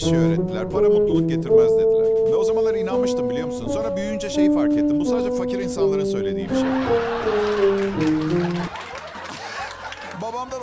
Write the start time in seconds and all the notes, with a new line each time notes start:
0.01 E3
0.35 F#3
0.74 G#3
1.08 E3
1.47 A3
2.90 B3
3.65 C#4
4.33 D4
5.05 B3
5.76 G3
6.50 C4
6.86 A#3
7.23 G#3
7.57 G3
7.96 D#3
8.29 F3